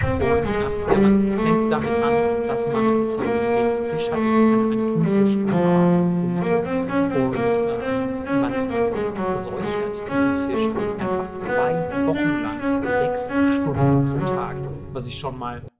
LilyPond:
\new Staff \with { instrumentName = "double bass" } { \time 4/4 \tempo 4 = 131 c'8 ais8 gis4 g4 a4 | ais2 a4 ais4~ | ais4 a2 g4 | f2 ais8 c'8 cis'8 c'8 |
ais4 c'4 cis'8 c'8 ais8 gis8 | fis4 gis4 cis'4 a8 gis8 | fis4 b4 cis'8 d'4 cis'8 | b4 cis'4 cis4 fis4 | }